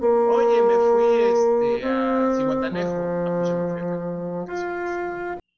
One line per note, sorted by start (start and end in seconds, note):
0.00 1.79 A#3
1.81 2.70 C4
2.70 4.47 F3
4.47 5.36 F4